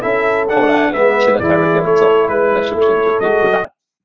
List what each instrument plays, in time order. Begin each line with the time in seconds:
0.00 tuba C#4, trombone E4, horn A4, trumpet E5
0.48 trombone D4, tuba D4, trumpet F#5
0.92 tuba G#3, trombone B3, horn B4, trumpet E5
1.38 tuba E3, trombone E4, horn G#4, trumpet D5
1.84 tuba A3, horn A4, trumpet C#5
2.28 tuba G#3, trumpet B4, horn B4
2.73 tuba A3, horn A4
2.80 trumpet C#5
3.20 tuba G#3, trombone F#4, trumpet D#5
3.41 tuba F#3